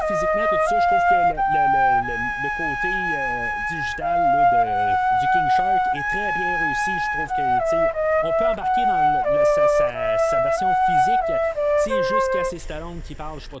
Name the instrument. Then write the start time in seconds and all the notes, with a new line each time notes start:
flute
0.00 D#5
0.66 F5
1.36 G5
2.01 G#5
4.00 F5
4.64 F#5
5.94 G#5
7.27 F#5
7.59 E5
7.93 D#5
8.22 E5
8.60 F#5
9.24 D5
9.94 E5
10.57 F#5
11.21 E5
11.54 D5
11.88 C5